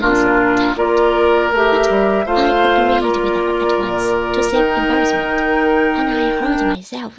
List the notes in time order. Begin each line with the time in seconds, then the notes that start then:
0.00 A#2 D4 F4 A#4
0.76 A#3 F4 A#4 D5
1.51 A3 G4 E5
1.89 G3
2.25 A3 F4 C5 F5
3.00 A#3 A#4 D5
3.80 A#2
4.51 D#3 D#4 G5
6.39 D4